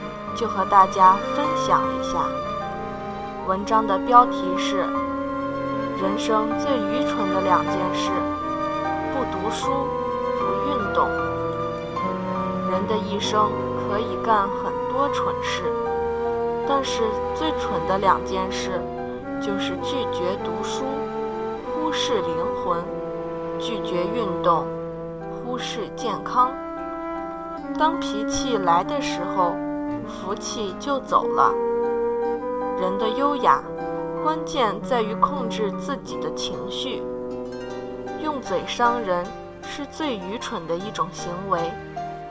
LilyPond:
\new Staff \with { instrumentName = "bassoon" } { \time 4/4 \tempo 4 = 50 gis4 c'4 gis4 cis'4~ | cis'4 d'2 dis'4 | b4 e4 fis4 b,4 | b4 ais4 b4 b,4 |
cis'8 b8 a4 b4 e4~ | e2 e'4 cis'4 | d'4 gis4 ais4 b4 | e4 fis4 b,2 | }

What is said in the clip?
就和大家分享一下。文章的标题是《人生最愚蠢的两件事：不读书，不运动》。人的一生可以干很多蠢事，但是最蠢的两件事，就是拒绝读书，忽视灵魂；拒绝运动，忽视健康。当脾气来的时候，福气就走了。人的优雅，关键在于控制自己的情绪。用嘴伤人，是最愚蠢的一种行为。